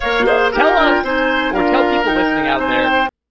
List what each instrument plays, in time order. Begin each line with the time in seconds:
0.00 bassoon A#3, clarinet A#4, oboe C#5, flute F5
0.25 clarinet G#4, oboe C5
0.51 bassoon D#4, clarinet G4, oboe A#4, flute G5
0.77 bassoon D4, clarinet F4
1.03 bassoon C4, clarinet D#4, oboe C5, flute G#5
1.53 bassoon D4, clarinet F4, oboe A#4, flute F5
2.03 clarinet D#4, bassoon D#4, flute G5
2.57 bassoon C4, oboe C5, flute G#5
2.84 flute G5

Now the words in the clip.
yeah. Tell us, or tell people listening out there,